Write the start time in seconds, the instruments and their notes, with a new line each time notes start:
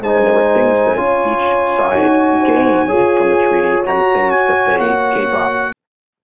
0.00 tuba G#3, trombone D#4, horn C5, trumpet G#5
0.95 tuba C#4, trombone F4, horn C#5
1.93 tuba D#4, trombone F#4
2.40 horn C5
2.85 trombone G#4, horn C#5
2.92 tuba F4
3.84 tuba F#4, trombone F#4, trumpet A#5
4.30 trumpet G#5
4.78 tuba A#3, trumpet F#5